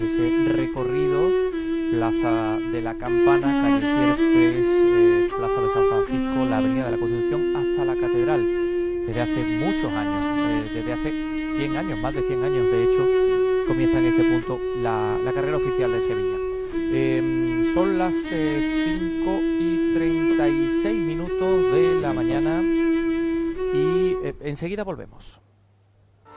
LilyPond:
\new Staff \with { instrumentName = "viola" } { \time 4/4 \tempo 4 = 79 e'4 fis'4 e'2 | f'8 cis'8 d'8 e'8 f'4 g'4 | c'4 f'2. | dis'4 d'4 dis'2 |
fis'2 e'4 fis'4~ | fis'2 e'2 | dis'4 e'2. | fis'4 e'2 fis'4 | }